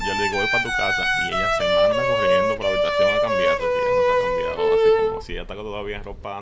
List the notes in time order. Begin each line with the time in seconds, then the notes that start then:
0.00 A5
0.33 G5
0.65 F#5
1.31 E5
1.59 D5
1.92 C#5
2.62 D5
3.27 C#5
3.59 B4
4.55 A4